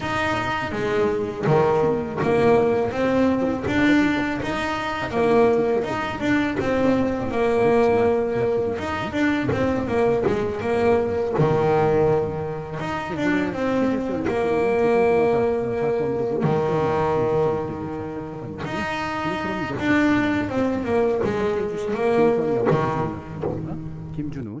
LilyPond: \new Staff \with { instrumentName = "double bass" } { \time 4/4 \tempo 4 = 82 dis'4 gis4 dis4 ais4 | c'4 d'4 dis'4 ais4 | dis'8 d'8 c'4 ais2 | dis'8 d'8 c'8 ais8 gis8 ais4 dis8~ |
dis4. dis'8 d'8 c'4 ais8~ | ais2~ ais8 dis4.~ | dis4. dis'4. d'4 | c'8 ais8 gis4 ais4 dis4 | }